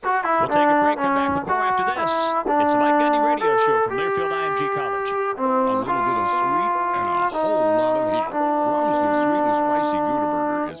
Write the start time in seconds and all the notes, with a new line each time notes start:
0.04 F#4
0.24 E4
0.49 D4
0.96 C#4
1.48 F#4
1.96 E4
2.47 D4
3.40 A4
3.89 G4
5.36 C4
5.87 F4
7.33 D#4
8.30 D4